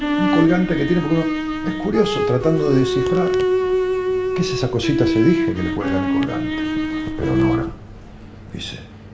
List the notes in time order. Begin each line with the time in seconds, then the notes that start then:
0.00 D4
0.47 D#4
1.93 G#4
2.40 F#4
4.82 E4
5.55 D#4
5.80 C#4
6.27 D#4
7.21 E4